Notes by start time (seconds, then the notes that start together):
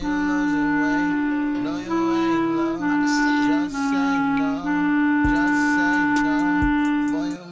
0.01 D4
1.86 E4
2.78 D4
3.70 C#4
4.62 D4